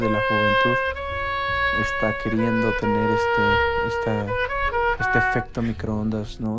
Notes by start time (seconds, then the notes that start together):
0.00 C5
0.94 C#5
2.37 B4
2.82 A#4
4.26 B4
4.48 C#5
4.72 A#4
4.98 F#4